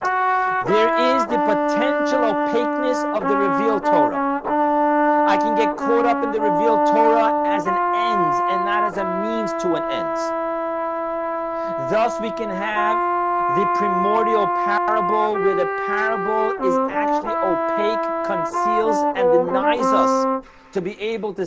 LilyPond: \new Staff \with { instrumentName = "trombone" } { \time 4/4 \tempo 4 = 94 fis'4 e'4 d'2~ | d'4 cis'4 d'8 cis'8 d'4~ | d'4 cis'4 d'2 | f'2 e'2~ |
e'1 | f'1 | g'2 c'8 d'8 e'4~ | e'4 f'8 d'8 b8 c'16 d'16 c'4 | }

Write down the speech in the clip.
There is the potential opaqueness of the revealed Torah. I can get caught up in the revealed Torah as an ends and not as a means to an ends. Thus, we can have the primordial parable where the parable is actually opaque, conceals, and denies us to be able to